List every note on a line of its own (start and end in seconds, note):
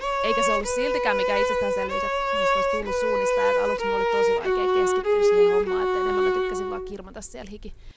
0.00 0.62 C#5
0.64 1.89 B4
1.89 2.82 C#5
2.86 3.78 B4
3.78 4.41 A#4
4.44 5.03 F#4
5.03 5.66 G#4
5.66 6.91 F#4